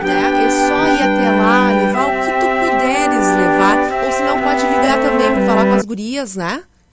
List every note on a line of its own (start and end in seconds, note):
0.00 0.99 B3
0.00 1.94 D4
0.00 0.97 G4
0.00 1.93 G5
1.00 1.96 G3
1.00 1.96 B4
1.93 2.93 C4
1.93 4.86 G4
1.93 2.90 E5
2.93 3.89 B3
2.93 3.90 D4
2.93 3.90 D5
3.89 4.37 C4
3.89 5.82 C4
3.89 5.82 E5
4.39 4.87 B3
4.87 5.35 A3
4.87 5.35 C5
5.35 5.82 G3
5.35 5.82 B4